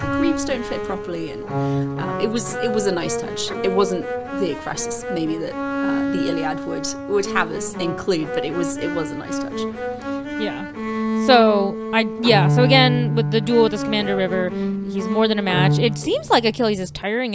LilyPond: \new Staff \with { instrumentName = "double bass" } { \time 4/4 \tempo 4 = 120 cis'4 gis2 cis4 | fis4 b4 ais8 gis8 ais4 | b8 cis'8 dis'8 ais8 b8 gis8 cis'4~ | cis'2~ cis'8 a8 gis8 fis8~ |
fis8 b8 cis'8 d'4 cis'8 a8 b8 | cis'8 d'4 a2~ a8~ | a8 d2~ d8 d'8 cis'8 | b8 a8 g4 a4 d4 | }